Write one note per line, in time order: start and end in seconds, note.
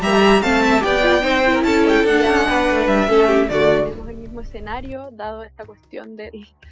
0.00 0.41 G3
0.00 0.42 G4
0.00 0.41 E5
0.00 0.42 A#5
0.41 0.82 A3
0.41 0.79 C4
0.41 0.62 F5
0.41 0.82 A5
0.62 0.82 E5
0.79 1.23 B3
0.79 1.00 G4
0.79 1.23 D5
0.79 1.63 G5
1.02 1.21 F4
1.21 1.63 C4
1.21 1.42 D#4
1.21 1.53 C5
1.45 2.07 E4
1.53 1.63 A#4
1.63 2.04 C#4
1.63 2.48 A4
1.63 1.84 A5
1.88 2.06 G5
2.04 2.24 D4
2.04 3.07 D4
2.04 2.87 F#5
2.26 2.47 C#4
2.48 2.69 B3
2.48 3.09 B4
2.69 2.87 A3
2.87 3.07 G3
2.87 3.48 E5
3.07 3.48 A3
3.07 3.48 C#4
3.07 3.27 A4
3.27 3.47 G4
3.48 3.90 D3
3.48 3.92 A3
3.48 3.92 F#4
3.48 3.89 D5